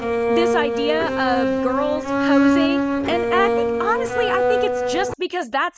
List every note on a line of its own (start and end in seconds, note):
0.00 1.02 A#3
1.02 2.03 C4
2.03 3.05 C#4
3.07 4.08 A#3
4.08 5.09 B3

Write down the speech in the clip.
This idea of girls posing, and I think honestly, I think it's just because that's